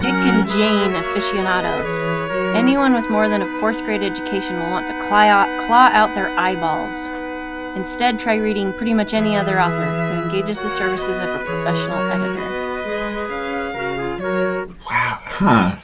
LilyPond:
<<
  \new Staff \with { instrumentName = "violin" } { \time 4/4 \tempo 4 = 131 fis''4 e''2 dis''4 | cis''2 b'2 | fis''1~ | fis''1~ |
fis''1 | e''2. fis''4 | dis''4 cis''2 dis''4~ | dis''4 f''2 cis''4 | }
  \new Staff \with { instrumentName = "trumpet" } { \time 4/4 ais'4 b'4 cis''4. b'8~ | b'4 ais'4 b'2~ | b'1~ | b'1~ |
b'1~ | b'2. cis''4 | b'2 ais'4 b'4~ | b'2 ais'8 gis'8 ais'4 | }
  \new Staff \with { instrumentName = "clarinet" } { \time 4/4 cis'4 gis'4 fis'4. gis'16 a'16 | gis'4 fis'8 e'8 dis'2~ | dis'1~ | dis'1~ |
dis'1 | gis'2. fis'4~ | fis'4 gis'4 fis'2 | gis'2 fis'8 f'8 fis'4 | }
  \new Staff \with { instrumentName = "cello" } { \time 4/4 fis4 gis4 ais4 b4 | e4 fis4 b2~ | b1~ | b1~ |
b1 | e2. ais4 | b4 e4 fis4 b4 | gis4 cis'4 cis4 fis4 | }
>>